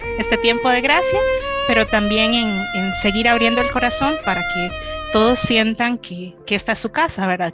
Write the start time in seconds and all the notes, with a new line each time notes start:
0.00 A#4
0.94 C5
1.40 C#5
1.87 D#5
2.34 F5
3.27 C#5
3.75 D#5
4.23 F5
4.69 D#5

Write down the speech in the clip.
este tiempo de gracia, pero también en, en, seguir abriendo el corazón para que todos sientan que, que esta es su casa, ¿verdad?